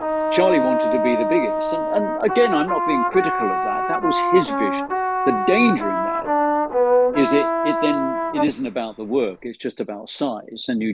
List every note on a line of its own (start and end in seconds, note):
0.00 2.22 D#4
2.28 2.68 F#4
2.68 3.12 F4
3.13 4.02 F#4
4.02 4.46 F4
4.46 4.89 C#4
4.89 5.78 F#4
5.80 6.24 E4
6.25 6.69 D4
6.72 7.13 B3
7.13 8.35 E4
8.35 8.46 D4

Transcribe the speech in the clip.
Charlie wanted to be the biggest. And, and again, I'm not being critical of that. That was his vision. The danger in that is it it then it isn't about the work it's just about size and you